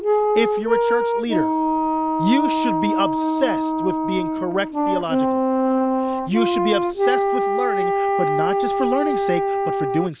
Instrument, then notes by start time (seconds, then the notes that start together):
saxophone
0.00 G#4
0.63 A#4
1.24 D#4
4.70 D4
5.06 C4
6.29 F4
6.94 G4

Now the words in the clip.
If you're a church leader, you should be obsessed with being correct theologically. You should be obsessed with learning, but not just for learning's sake, but for doing's